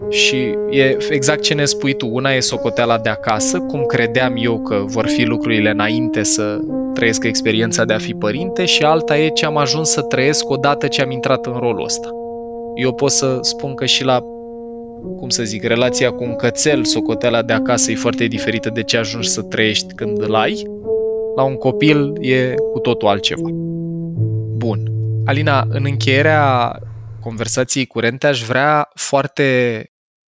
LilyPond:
\new Staff \with { instrumentName = "tuba" } { \time 4/4 \tempo 4 = 72 gis2. cis'4 | c'8 ais8 c'4 d'4 dis'4 | c'4 f4 ais2~ | ais1~ |
ais2 fis4 b8 cis'8 | dis'8 cis'8 c'4 cis'4 fis4 | gis4 a4 gis4 a4 | e4 a,2. | }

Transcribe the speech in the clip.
Și e exact ce ne spui tu. Una e socoteala de acasă, cum credeam eu că vor fi lucrurile înainte să trăiesc experiența de a fi părinte și alta e ce am ajuns să trăiesc odată ce am intrat în rolul ăsta. Eu pot să spun că și la, cum să zic, relația cu un cățel, socoteala de acasă e foarte diferită de ce ajungi să trăiești când îl ai. La un copil e cu totul altceva. Bun. Alina, în încheierea conversației curente aș vrea foarte